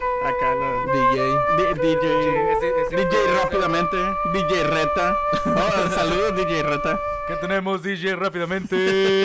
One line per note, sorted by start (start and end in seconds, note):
0.00 0.87 B4
0.87 1.16 C5
1.16 1.74 D5
1.77 2.34 B4
2.34 2.59 A4
2.59 2.88 B4
2.92 3.50 C5
3.51 7.59 D5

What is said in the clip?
acá los DJ. D- DJ. es- es DJ rápidamente. DJ Reta. Oh, saludos DJ Reta. Que tenemos DJ rápidamente.